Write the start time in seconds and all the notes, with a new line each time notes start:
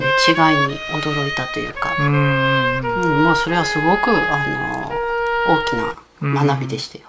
0.00 C5
0.34 C#5
0.68 D#5
1.75 C#5
2.12 C5
2.83 A#4
3.47 G#4
4.89 A#4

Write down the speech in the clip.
えー違いに驚いたというか。う、ん。うんもうそれはすごくあの大きな学びでしたよ。